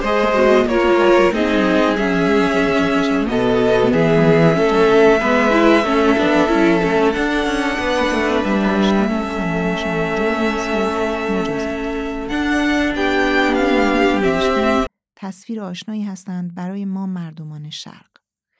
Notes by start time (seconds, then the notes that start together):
0.00 G#3 G#4 C5 D#5
0.33 F#4
0.65 A#3 F4 A#4 C#5
1.32 C4 D#4 G#4 D#5
1.96 C#4 E5
3.26 B2 B3 A4 D#5
3.92 E3 G#4 E5
4.53 A3 C#4 A4
5.19 G#3 B3 B4
5.50 E4
5.83 A3 C#4 A4
6.17 B3 D4
6.47 C#4 E4
6.81 A3 C#4
7.11 D4 F#5
7.45 C#4
7.79 B3 B4
8.11 A3
8.44 G3 E5
9.07 A3 C#4 A4
12.27 D4 F#5
12.94 B3 G4 G5
13.54 F5
14.21 C4 E5